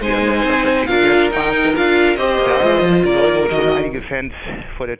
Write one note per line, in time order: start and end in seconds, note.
0.00 0.43 G#3
0.00 0.87 D#4
0.00 0.88 C5
0.00 0.86 G#5
0.43 0.87 C4
0.86 1.32 D4
0.86 1.30 F4
0.86 2.18 A#4
0.86 1.29 F5
1.30 1.73 D#4
1.30 1.75 D#4
1.30 1.75 G5
1.76 2.17 D4
1.76 2.17 F4
1.76 2.16 F5
2.16 2.38 C4
2.16 2.61 G4
2.16 3.04 C5
2.16 3.03 D#5
2.38 2.60 A#3
2.61 2.82 G#3
2.61 3.48 F4
2.82 3.03 F3
3.04 3.48 A#3
3.04 3.91 A#4
3.04 3.48 D5
3.49 3.94 D#3
3.49 3.93 F#4
3.49 3.92 D#5